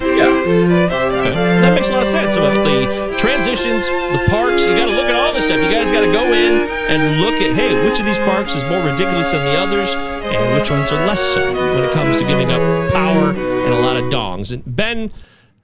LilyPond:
<<
  \new Staff \with { instrumentName = "violin" } { \time 4/4 \tempo 4 = 135 c''4. d''8 e''8 f''16 g''16 f''4 | d''2. g''4 | a''2 f''4 gis''4 | g''4 gis''2 g''4 |
ais''4 gis''2 f''4~ | f''2. dis''4 | e''4 fis''4 dis''4 e''8 dis''8 | cis''2 b'2 | }
  \new Staff \with { instrumentName = "violin" } { \time 4/4 g'4 a'8 b'8 c''8 d''16 e''16 d''8 c''8~ | c''4 b'2 c''4~ | c''2 gis'4 d''4 | ais'4 gis'4 ais'2~ |
ais'4 gis'4 c''4 cis''4~ | cis''2. c''4 | cis''2 b'2~ | b'4 ais'4 fis'2 | }
  \new Staff \with { instrumentName = "viola" } { \time 4/4 e'4 f'4 g'4 a'4 | g'1 | f'1 | dis'2 f'4 dis'4~ |
dis'2 gis'2~ | gis'1~ | gis'4 fis'2 e'8 fis'8 | gis'4 fis'8 e'8 dis'2 | }
  \new Staff \with { instrumentName = "cello" } { \time 4/4 c'4 f4 c4 f4 | g2. e'4 | f'2 cis'4 ais4 | dis'8 cis'8 c'4 d'4 dis'4~ |
dis'4 c'4 gis4 cis'4~ | cis'2. gis4 | cis'8 b8 ais4 b8 ais8 gis8 fis8 | e4 fis4 b,2 | }
>>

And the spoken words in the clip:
Yeah, Okay. Well, that makes a lot of sense about the transitions, the parks. You got to look at all this stuff. You guys got to go in and look at, hey, which of these parks is more ridiculous than the others and which ones are less so mm-hmm. when it comes to giving up power and a lot of dongs. And Ben,